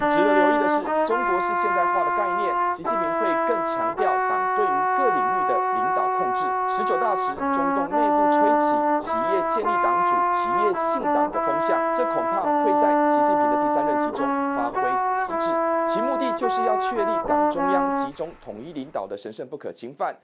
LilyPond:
\new Staff \with { instrumentName = "trombone" } { \time 4/4 \tempo 4 = 106 d'4. dis'8 f'2~ | f'4 e'2 fis'4~ | fis'1~ | fis'4 cis'4 d'2 |
e'4 f'2 e'8 d'8 | e'2 d'2~ | d'4 cis'4 fis'4 e'4~ | e'4 fis'4 e'8 d'8 cis'4 | }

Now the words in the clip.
值得留意的是，中国是现代化的概念，习近平会更强调党对于各领域的领导控制。十九大时，中共内部吹起企业建立党主、企业信党的风向，这恐怕会在习近平的第三任期中发挥极致。其目的就是要确立党中央集中统一领导的神圣不可侵犯。